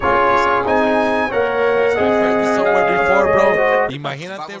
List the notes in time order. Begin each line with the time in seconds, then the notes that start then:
0.00 C#4 F4 G#4 C#5
0.65 C4 D#4 G#5
1.28 A#3 A#4 C#5 F#5
1.95 C4 G#4 D#5
2.58 C#4 F5
2.94 C#5
3.23 G#3 D#5
3.55 F#4 C5